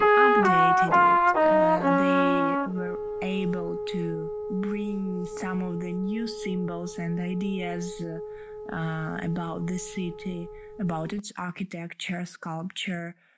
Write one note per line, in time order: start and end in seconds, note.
0.00 0.43 G#4
0.43 0.88 F#4
0.91 1.35 F4
1.35 1.80 D#4
1.80 2.68 C#4
2.68 11.19 G#4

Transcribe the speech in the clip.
updated it. Uh, they were able to bring some of the new symbols and ideas uh, about the city, about its architecture, sculpture,